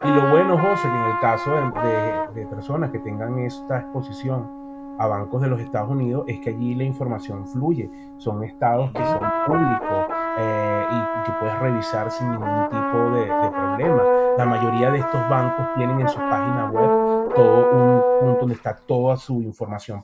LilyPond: \new Staff \with { instrumentName = "trombone" } { \time 4/4 \tempo 4 = 104 cis'4 f'2 dis'4 | cis'1~ | cis'1~ | cis'2.~ cis'8 dis'8 |
e'8 fis'8 dis'8 e'2~ e'8~ | e'4. d'8 cis'4 d'8 cis'8 | b4 fis'4 e'4.~ e'16 d'16 | cis'4 a4 b2 | }